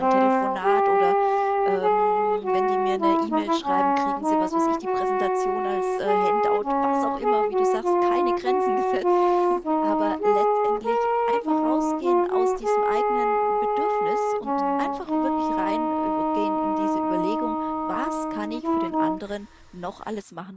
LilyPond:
\new Staff \with { instrumentName = "saxophone" } { \time 4/4 \tempo 4 = 100 c'4 g'2 gis'4 | fis'4 e'8 dis'16 e'16 cis'4 dis'8 e'8 | fis'2 gis'4 cis'4 | gis'8 fis'8 f'4 fis'4 f'4 |
dis'4 gis'4 ais'4 dis'4 | f'8 fis'8 gis'2. | cis'4 dis'2.~ | dis'2. e'8 dis'8 | }